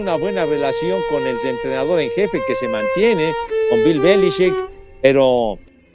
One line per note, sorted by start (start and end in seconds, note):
0.00 2.34 A#4
2.34 3.01 C5
3.01 3.48 A#4
3.49 3.95 A4
3.95 4.42 G4
4.45 4.68 F#4